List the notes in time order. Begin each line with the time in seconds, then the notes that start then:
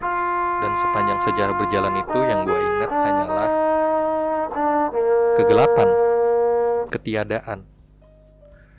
0.01 F4
2.09 D#4
2.47 G#4
2.89 D4
3.27 D#4
4.54 D4
4.92 A#3